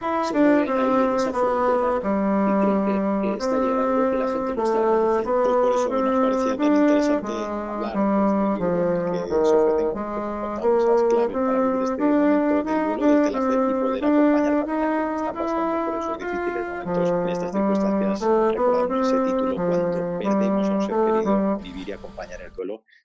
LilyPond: \new Staff \with { instrumentName = "bassoon" } { \time 4/4 \tempo 4 = 89 e'8 d'8 c'4 b4 g4~ | g4 c'4.~ c'16 a4 b16~ | b8. c'4 d'4 gis4 g16~ | g8. f4 dis4 gis4 ais16~ |
ais8. c'4 d'4 dis'8 d'8 c'16~ | c'8. d'4 dis'4 e'4~ e'16 | f'4 f4 g4 a8 b8 | c'4 f4 g4 a8 g8 | }